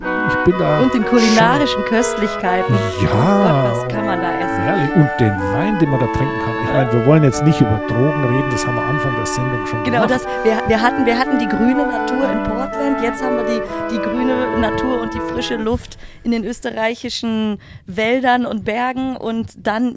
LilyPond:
<<
  \new Staff \with { instrumentName = "flute" } { \time 4/4 \tempo 4 = 123 b'4 dis''4 fis''4 dis''4 | e''4 fis''8 e''8 dis''2 | e''8 fis''8 g''4 fis''4 gis''4 | a''2 e''4 fis''4 |
a''1~ | a''4 g''2 fis''4~ | fis''4 e''2 d''4 | e''8 d''8 cis''2 b'4 | }
  \new Staff \with { instrumentName = "oboe" } { \time 4/4 fis'4 b'4 cis''4 b'4~ | b'4 cis''4 b'2 | a'2. b'4 | cis''2. d''4~ |
d''1~ | d''2 a'2 | b'2 a'2 | b'4 a'2~ a'8 gis'8 | }
  \new Staff \with { instrumentName = "clarinet" } { \time 4/4 dis'4 fis'2. | gis'4 fis'2. | e'2 d'2 | e'2 a'2 |
fis'1~ | fis'2 e'4 d'4~ | d'2 cis'4 fis'4 | e'2.~ e'8. d'16 | }
  \new Staff \with { instrumentName = "bassoon" } { \time 4/4 b,4 b4 ais4 b4 | ais8 gis8 ais4 b2 | c'4 cis'4 d'4 b4 | a2. d'4~ |
d'1~ | d'4 b4 cis'4 d'8 cis'8 | b8 a8 g4 a4 d4 | gis4 a4 a,4 e4 | }
>>